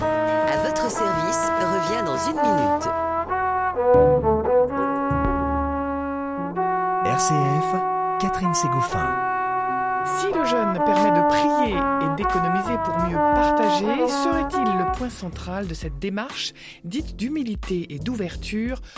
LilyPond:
\new Staff \with { instrumentName = "trombone" } { \time 4/4 \tempo 4 = 128 dis'2 e'2~ | e'4 d'4 e'4 fis'4 | b4 a8 b8 cis'2~ | cis'2 fis'2~ |
fis'2 f'4 fis'4~ | fis'2 e'4 d'4~ | d'4 cis'4 fis'4 e'4 | d'4. cis'16 b16 cis'4 fis'4 | }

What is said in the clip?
À votre service revient dans une minute. RCF, Catherine Ségouffin. Si le jeûne permet de prier et d'économiser pour mieux partager, serait-il le point central de cette démarche dite d'humilité et d'ouverture